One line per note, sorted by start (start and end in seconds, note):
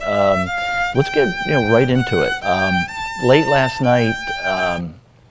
0.00 0.46 E5
0.46 0.94 F5
0.94 1.91 G5
1.94 2.41 F#5
2.41 2.88 G5
2.88 3.83 A5
3.83 4.80 G5